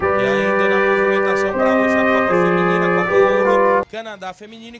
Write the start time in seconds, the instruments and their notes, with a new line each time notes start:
0.00 tuba G3, trombone G4, horn B4, trumpet D5
1.52 tuba C4, horn C5, trumpet D#5
2.28 tuba F3, trombone G#4, trumpet D5
3.06 tuba G3, trombone G4, horn B4
3.44 trombone F4